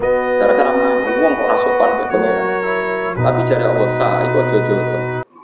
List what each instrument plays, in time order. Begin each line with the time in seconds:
0.00 trombone B3, tuba B3, horn F#4, trumpet D#5
1.05 trombone F#4, horn B4
2.09 tuba F#3, horn A#4, trumpet C#5
2.63 trombone E4
3.14 tuba B2, trombone D#4, horn F#4, trumpet B4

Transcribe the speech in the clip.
Gara-gara mantel, uang kok rasokan kayak pengiran. Tapi jari Allah sah, itu aja jotos.